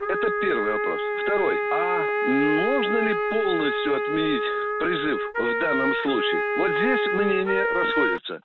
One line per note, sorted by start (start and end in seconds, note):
0.00 5.34 G#4
5.34 6.06 A#4
6.06 7.45 G#4
7.45 8.17 A#4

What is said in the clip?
Это первый вопрос. Второй. А можно ли полностью отменить призыв в данном случае? Вот здесь мнения расходятся.